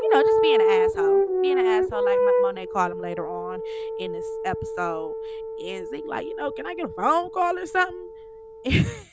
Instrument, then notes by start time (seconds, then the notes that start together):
horn
0.00 A4
0.95 G4
1.26 F#4
1.91 B4
2.53 A4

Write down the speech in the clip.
You know, just being an asshole. Being an asshole like Monet called him later on in this episode. And Zeke like, you know, can I get a phone call or something?